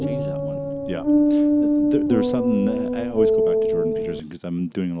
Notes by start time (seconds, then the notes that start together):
0.00 C#4
1.03 D4
2.09 B3
3.14 A3